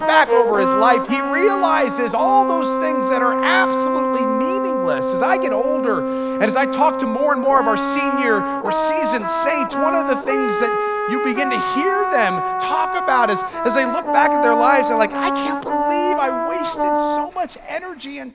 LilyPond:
\new Staff \with { instrumentName = "trombone" } { \time 4/4 \tempo 4 = 111 dis'8 ais8 c'4 cis'2 | c'1~ | c'1~ | c'2 cis'2 |
dis'4 e'4 cis'4 gis'4~ | gis'4 fis'2.~ | fis'4 e'4 d'2 | cis'4 d'4 e'4 d'4 | }